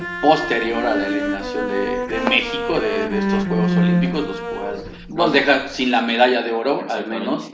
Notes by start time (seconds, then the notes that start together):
0.00 F4
0.72 D4
1.40 B3
2.10 C4
2.40 A#3
2.77 A3
3.10 G3
3.45 F3
4.15 A#3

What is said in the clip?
posterior a la eliminación de, de México de, de estos Juegos Olímpicos, los cuales nos dejan sin la medalla de oro, al menos.